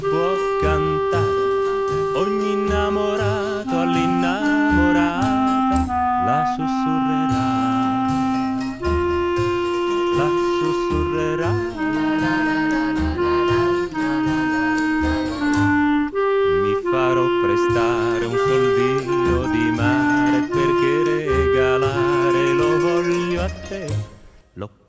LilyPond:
\new Staff \with { instrumentName = "clarinet" } { \time 4/4 \tempo 4 = 82 g'1~ | g'4 c'4 d'4 c'4 | b4 c'2. | f'1 |
dis'2 f'4 dis'4~ | dis'4 d'4 g'4 f'4~ | f'4 g'4 f'8 dis'8 d'4 | f'4 g'4 f'2 | }